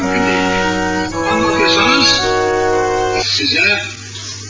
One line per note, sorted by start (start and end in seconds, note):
0.00 1.08 F#3
0.00 0.55 C#4
0.00 1.07 A#4
0.00 1.09 F#5
0.58 1.11 D#4
1.10 2.18 E3
1.10 2.18 E4
1.10 2.71 C#5
1.10 2.16 G#5
2.16 3.22 D#3
2.16 3.22 F#4
2.16 3.22 F#5
2.71 3.22 C5